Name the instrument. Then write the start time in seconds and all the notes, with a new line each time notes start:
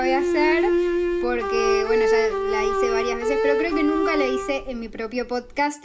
viola
0.00 F4
1.40 G4
1.85 A4
2.30 G4
3.21 A4
3.70 G4